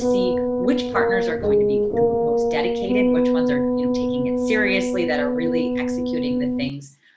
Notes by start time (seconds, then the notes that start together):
0.00 B3
0.94 A#3
1.42 G#3
1.93 A#3
2.88 B3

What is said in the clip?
see which partners are going to be the most dedicated which ones are you know taking it seriously that are really executing the things